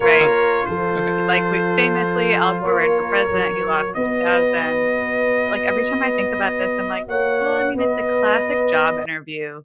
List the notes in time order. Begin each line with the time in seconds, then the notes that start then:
0.00 A#3 F4 A#4 C#5
0.65 F3 A4 C5
2.63 A#3 A#4 C#5
3.30 F#3 F#4
3.93 B3 B4 D#5
7.07 A#3 C#5 F#5
7.74 B3 B4 D#5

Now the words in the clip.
right? Oh, okay. Like we, famously, Al Gore ran for president. He lost in 2000. Like every time I think about this, I'm like, well, I mean, it's a classic job interview